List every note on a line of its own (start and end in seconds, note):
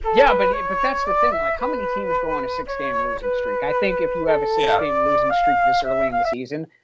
0.04 0.27 A4
0.27 0.52 B4
0.52 1.05 C#5
1.05 1.31 D5
1.31 1.58 E5
1.59 2.65 B4
2.66 3.19 C#5
3.21 4.26 B4
4.26 4.78 A4
4.78 5.30 D5
5.30 5.83 F5
5.84 6.10 E5
6.11 6.24 F5
6.24 6.34 E5